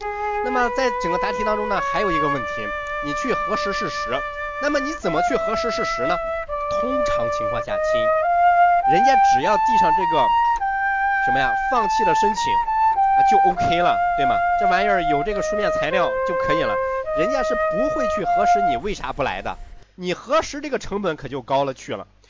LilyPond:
\new Staff \with { instrumentName = "flute" } { \time 4/4 \tempo 4 = 102 gis'4 b'2 cis''4 | d''1~ | d''8 e''16 f''16 e''2 d''4~ | d''4 dis''4 f''4 g''4 |
a''4 ais''4 g''2 | a''4 ais''8 a''8 g''4 f''4~ | f''2 dis''4 c''4~ | c''4 dis''2 f''4 | }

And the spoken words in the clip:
那么在整个答题当中呢，还有一个问题，你去核实事实。那么你怎么去核实事实呢？通常情况下，亲，人家只要递上这个什么呀，放弃了申请 啊，就 OK 了，对吗？这玩意儿有这个书面材料就可以了，人家是不会去核实你为啥不来的。你核实这个成本可就高了去了。